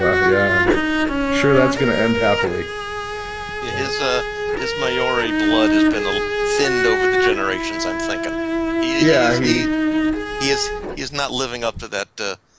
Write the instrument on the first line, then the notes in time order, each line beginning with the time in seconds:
cello
0.00 F#4
0.33 F4
0.74 D#4
1.08 C#4
1.76 A#4
2.46 G#4
4.57 A#4
5.23 D#4
5.95 G#4
6.63 F#4
7.34 E4
9.46 D#4
10.13 G#4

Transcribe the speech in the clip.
Huh? Yeah, I'm sure that's gonna end happily. Yeah, his uh his Maori blood has been thinned over the generations. I'm thinking. He, Yeah, he, he- he he is he is not living up to that uh,